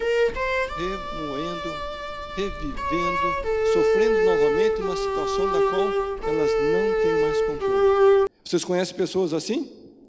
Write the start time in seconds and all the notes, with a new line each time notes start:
0.00 A#4
0.35 C5
0.68 D5
2.77 C#5
3.43 A4
4.80 G4
6.22 A4
7.60 G4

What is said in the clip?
remoendo, revivendo, sofrendo novamente uma situação da qual elas não têm mais controle. Vocês conhecem pessoas assim?